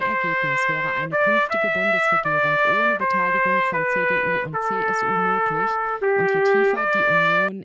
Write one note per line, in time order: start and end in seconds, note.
0.00 1.10 C5
1.11 1.49 D5
1.49 2.24 E5
2.24 2.99 D5
3.00 3.72 C5
3.72 4.47 B4
4.53 6.01 A4
6.01 6.76 G4
6.76 7.49 D5